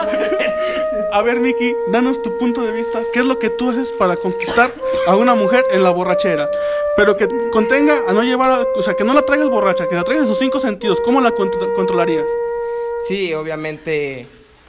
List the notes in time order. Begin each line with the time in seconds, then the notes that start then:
0.00 D#5
1.20 A#4
4.78 C5
6.02 D5
7.21 A#4
8.42 C5
10.81 A#4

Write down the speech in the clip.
A ver, Miki, danos tu punto de vista. ¿Qué es lo que tú haces para conquistar a una mujer en la borrachera? Pero que contenga a no llevar, o sea, que no la traigas borracha, que la traigas en sus cinco sentidos. ¿Cómo la contro- controlarías? Sí, obviamente